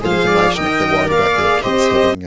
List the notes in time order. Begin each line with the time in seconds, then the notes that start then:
0.00 F3 G#4 C5 F5
0.26 D5
0.54 D#3 A#4 D#5 G5
1.07 A#3 D5 F5
1.34 G#4
1.62 C4 G4 C5 D#5